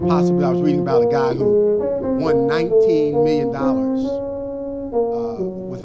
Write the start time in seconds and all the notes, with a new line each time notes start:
0.00 F3
0.89 A#3
1.38 G#3
1.79 C#4
2.02 C4
2.25 A#3
2.68 A3
3.12 A#3
3.59 C4
4.02 C#4
4.92 A#3
5.37 F#3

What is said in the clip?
possibility, I was reading about a guy who won $19 million uh, with